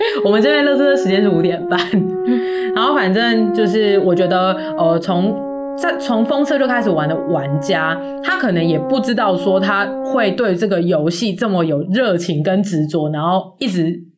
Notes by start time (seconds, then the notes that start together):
0.00 G#4
0.61 F#4
1.58 F4
1.87 F#4
3.15 F4
3.78 F#4
4.07 F4
4.40 D#4
5.01 C#4
8.51 C4
9.15 C#4
9.77 C4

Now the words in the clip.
我们这边乐色的时间是五点半，然后反正就是我觉得，呃，从在从封测就开始玩的玩家，他可能也不知道说他会对这个游戏这么有热情跟执着，然后一直。